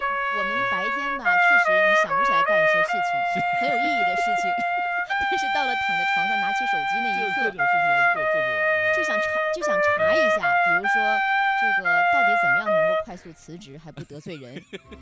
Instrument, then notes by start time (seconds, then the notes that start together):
trumpet
0.00 C#5
1.24 F5
1.64 D#5
2.08 C#5
2.45 D#5
2.88 F5
5.08 G5
7.58 F5
8.15 D#5
9.60 D5
9.98 D#5
10.42 F5
10.83 G5
11.84 F5
12.65 D#5